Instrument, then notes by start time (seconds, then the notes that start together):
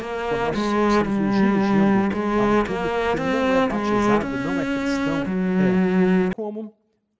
cello
0.00 A#3
0.54 G#3
1.05 G3
2.13 G#3
2.66 A#3
3.17 C4
3.71 G#3
4.22 C#4
5.26 F#3